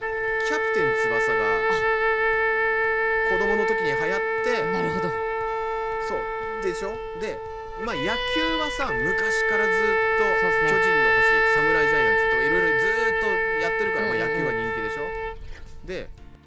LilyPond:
\new Staff \with { instrumentName = "oboe" } { \time 4/4 \tempo 4 = 125 a'1~ | a'1~ | a'1~ | a'1~ |
a'8 b'2 a'4.~ | a'1~ | a'1~ | a'1 | }